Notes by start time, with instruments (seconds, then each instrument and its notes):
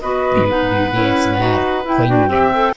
0.00 bassoon B3, clarinet F#4, oboe B4, flute D#5
0.48 clarinet D#4, flute F#5
0.92 bassoon C#4, clarinet E4
1.37 bassoon D#4, clarinet F#4
1.84 clarinet E4, bassoon E4, flute G5
2.07 bassoon D4, clarinet F#4
2.28 bassoon C4, clarinet G4, oboe E5
2.54 clarinet A4